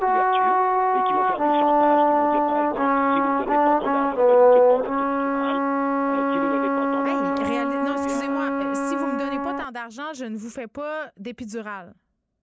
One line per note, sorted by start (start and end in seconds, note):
0.00 1.37 F#4
1.37 2.75 D4
2.77 3.46 C#4
3.48 3.82 D4
3.84 4.15 C#4
4.15 4.84 B3
4.84 9.65 C#4